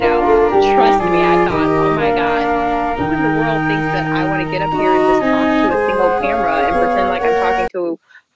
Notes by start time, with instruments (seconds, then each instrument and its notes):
0.00 tuba A#3, viola D4, flute F4 A#4
0.25 tuba A3
0.51 tuba G3, flute G4
0.75 viola D#4
0.98 tuba F3, viola F4, flute G#4 D5
1.49 tuba D#3, viola G4, flute A#4 D#5
1.98 tuba A#3, viola D4, flute F5
2.95 tuba D#3, viola D#4, flute G5
4.46 flute A#5
4.72 tuba D#4, viola F#4, flute D#5
5.20 tuba C4, viola D#4, flute G#5
5.70 tuba G#3, viola G#4, flute C5
5.97 flute F#5
6.19 tuba C#4, flute C#5 F5
6.72 tuba B3
7.17 tuba A#3, viola A#4, flute F#5